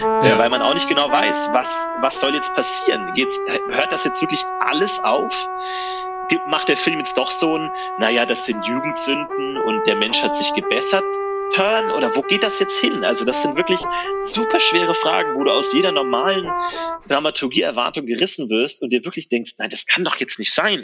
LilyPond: \new Staff \with { instrumentName = "trombone" } { \time 4/4 \tempo 4 = 113 a4 cis'4 d'4 e'4 | fis'2 g'4 fis'4~ | fis'1~ | fis'1 |
e'4. g'8 a'4 d'4 | g'2 a'4 g'4~ | g'4 d'8 e'8 f'8 g'8 a'4~ | a'4 g'2 f'8 e'8 | }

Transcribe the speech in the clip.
äh, ja. äh, weil man auch nicht genau weiß, was, was soll jetzt passieren. Geht's, hört das jetzt wirklich alles auf? Macht der Film jetzt doch so ein, naja, das sind Jugendsünden und der Mensch hat sich gebessert, Turn oder wo geht das jetzt hin? Also das sind wirklich super schwere Fragen, wo du aus jeder normalen Dramaturgie-Erwartung gerissen wirst und dir wirklich denkst, nein, das kann doch jetzt nicht sein.